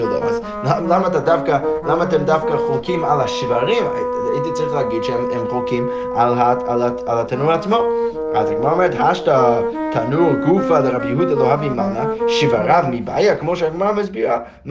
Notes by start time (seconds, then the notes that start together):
0.01 B3
0.20 A#3
0.42 G#3
0.82 F#3
1.20 C#3
1.60 D#3
1.81 E3
2.01 F#3
2.40 A#3
2.85 B3
7.30 G#3
7.71 A#3
8.11 D#3
9.34 A#3
9.72 D#4
10.14 C#4
10.54 C4
10.96 C#4
11.16 C4
11.34 A#3
11.55 G#3
11.77 G3
11.96 A3
12.17 A#3
12.56 F3